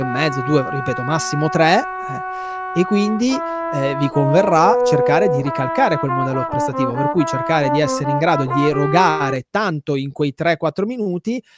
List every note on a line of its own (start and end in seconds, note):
0.00 3.25 F#4
3.30 4.13 E4
4.13 4.56 D#4
4.56 5.42 B3
5.45 6.08 E4
6.08 6.29 F4
6.33 6.50 E4
6.50 6.72 D4
6.72 6.93 C4
6.94 7.16 D4
7.18 7.61 E4
7.61 7.81 D4
7.81 8.02 C4
8.02 8.24 D4
8.25 8.46 E4
8.49 8.71 F4
8.71 9.36 G4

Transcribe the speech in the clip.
e mezzo, due, ripeto, massimo tre, eh, e quindi eh, vi converrà cercare di ricalcare quel modello prestativo, per cui cercare di essere in grado di erogare tanto in quei 3-4 minuti